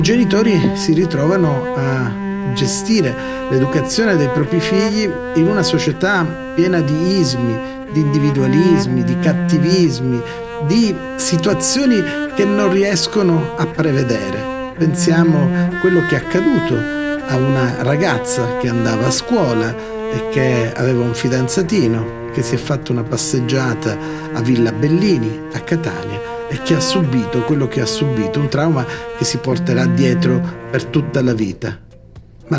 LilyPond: \new Staff \with { instrumentName = "cello" } { \time 4/4 \tempo 4 = 61 g4 b4 g4 c'4 | b8 a8 b4 c'2 | gis8 g8 f4 ais4 c'4 | d'8 c'8 ais4 c'4 f4 |
f'8 e'8 d'8 c'8 b4 c'8 ais8 | a4 ais4 ais,4 dis4~ | dis2 ais4 c'8 ais8 | a4 ais4 f4 ais,4 | }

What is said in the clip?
genitori si ritrovano a gestire l'educazione dei propri figli in una società piena di ismi, di individualismi, di cattivismi, di situazioni che non riescono a prevedere. Pensiamo a quello che è accaduto a una ragazza che andava a scuola e che aveva un fidanzatino che si è fatto una passeggiata a Villa Bellini, a Catania, e che ha subito quello che ha subito, un trauma che si porterà dietro per tutta la vita. Ma